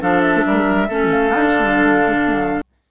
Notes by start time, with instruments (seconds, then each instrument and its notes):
0.00 bassoon F3, clarinet D4, oboe A4, flute F5
0.20 flute E5
0.45 bassoon G3, oboe A#4
0.88 bassoon A3, clarinet C#4, oboe A4
1.10 flute F5
1.34 bassoon D3, clarinet D4